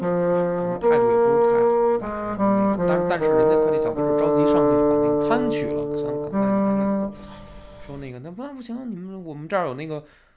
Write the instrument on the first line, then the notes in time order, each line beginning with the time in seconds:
bassoon
0.00 F3
0.81 A#3
2.01 G#3
2.37 G3
2.77 F3
3.18 D#3
3.94 D3
6.31 G3